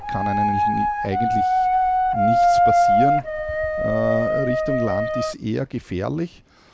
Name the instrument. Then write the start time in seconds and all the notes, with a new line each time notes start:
flute
0.00 G#5
1.08 F#5
2.13 F5
3.23 D#5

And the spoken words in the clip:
kann einem eigentlich nichts passieren. Äh, Richtung Land ist eher gefährlich.